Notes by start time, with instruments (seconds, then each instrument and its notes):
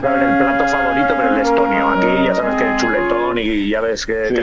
0.00 bassoon C#4, clarinet C#4, oboe G#4, flute F5
0.45 bassoon C#3
0.97 bassoon C#4
1.20 bassoon C4
1.42 bassoon A#3, oboe A#4
1.72 bassoon G#3
1.93 bassoon F#3, flute D#5
2.40 bassoon G#3, clarinet C4, oboe G#4
2.89 bassoon C#3, clarinet F4, flute C#5